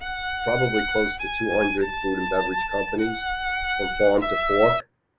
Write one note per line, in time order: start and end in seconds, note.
0.00 1.19 F#5
1.19 1.79 G#5
1.81 2.98 A5
2.98 4.18 F#5
4.21 4.80 E5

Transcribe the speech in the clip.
probably close to 200 food and beverage companies from farm to fork.